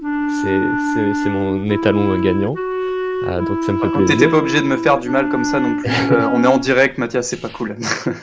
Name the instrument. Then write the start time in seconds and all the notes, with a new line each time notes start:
clarinet
0.00 D4
1.66 E4
2.52 F#4
3.35 E4
5.03 D4
5.85 C#4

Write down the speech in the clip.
c'est mon étalon gagnant. Euh, donc ça me fait T'étais plaisir. pas obligé de me faire du mal comme ça non plus. Euh, on est en direct, Mathias, c'est pas cool.